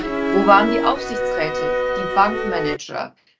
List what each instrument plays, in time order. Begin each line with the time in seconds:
0.00 double bass C#4, cello E4, horn G#4, oboe E5
0.49 horn A#4
0.93 double bass B3, cello F#4, horn B4, oboe D#5
2.32 horn A4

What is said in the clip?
Wo waren die Aufsichtsräte, die Bankmanager,